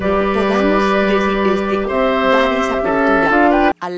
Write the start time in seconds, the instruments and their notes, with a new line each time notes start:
0.00 bassoon G3, clarinet G4, oboe B4, flute D5
1.87 bassoon C4, oboe C5, flute E5
2.81 bassoon C#4, oboe A4
3.29 bassoon D4, clarinet F4, flute F5
3.50 oboe B4, flute G5